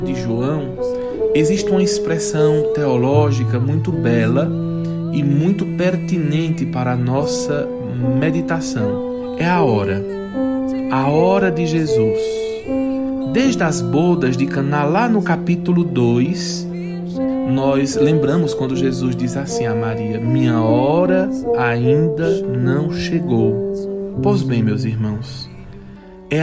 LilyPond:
\new Staff \with { instrumentName = "tuba" } { \time 4/4 \tempo 4 = 77 fis4 b8 a8 gis4 a4 | a,4 e2.~ | e4~ e16 b4 c'4 b8.~ | b16 g4 c'4 ais4 a8.~ |
a16 c'4 f2~ f8.~ | f2 c'4 a4 | f4 ais4 dis'8 d'8 c'8 ais8 | a8 g8 f4 g4 c4 | }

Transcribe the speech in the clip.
de João existe uma expressão teológica muito bela e muito pertinente para a nossa meditação. É a hora, a hora de Jesus. Desde as bodas de Caná, lá no capítulo 2, nós lembramos quando Jesus diz assim a Maria: Minha hora ainda não chegou. Pois bem, meus irmãos, é